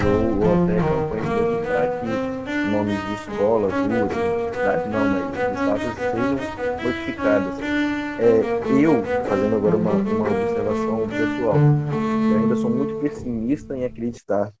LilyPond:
\new Staff \with { instrumentName = "double bass" } { \time 4/4 \tempo 4 = 146 c'4 f4 dis4 ais4 | b4 c'4 d'4 dis'4 | gis4 cis'8 b8 ais4 b4 | cis'4 b8 cis'8 dis'8 b8 cis'8 dis'8 |
b8 e'4 cis'4 d'4. | c'8 ais8 a8 ais8 b8 c'4 f8 | g8 a8 ais4 a4 d'4 | d4 a2. | }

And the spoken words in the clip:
ou, ou, até campanhas mesmo para que nomes de escolas, ruas, cidades não, mas de estátuas sejam modificadas. É, eu, fazendo agora uma, uma observação pessoal, ainda sou muito pessimista em acreditar